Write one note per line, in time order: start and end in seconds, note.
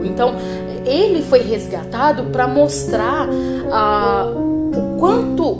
0.02 2.18 F#3
2.18 2.90 C#3
2.90 3.25 C#4
3.25 3.61 C4
3.63 3.99 C#4
4.00 4.34 A#3
4.34 4.70 D#4
4.70 5.06 C#4
5.06 5.42 C4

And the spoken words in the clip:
Então, ele foi resgatado para mostrar uh, o quanto